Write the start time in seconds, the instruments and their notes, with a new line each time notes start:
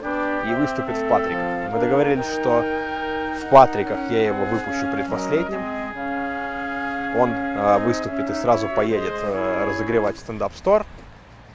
0.00 bassoon B3, clarinet D4, oboe G4, flute D5
0.44 clarinet C4, bassoon C4, flute E5
0.86 bassoon A3, oboe A4
1.30 bassoon F3, flute F5
1.71 bassoon A#3, clarinet D4, oboe A#4
2.13 bassoon D#3, clarinet D#4, flute G5
3.39 bassoon D#4, flute F#5
3.83 bassoon C#4
4.24 bassoon C4, oboe G#4
4.64 bassoon C#4, clarinet C#4, flute F5
5.07 bassoon F#3, oboe A#4, flute D#5
5.50 bassoon G#3, clarinet C4, oboe G#4
5.93 bassoon C#3, clarinet C#4, flute F5
7.24 bassoon C#4
7.62 bassoon C4, clarinet D#4, flute D#5
8.05 bassoon C#4, clarinet C#4, flute E5
8.24 clarinet D#4
8.44 bassoon C#3, clarinet E4, oboe C#5
8.70 clarinet F#4
8.88 bassoon G#3, clarinet G#4, oboe C5, flute D#5
9.31 bassoon C#3, clarinet E4, oboe G#4, flute C#5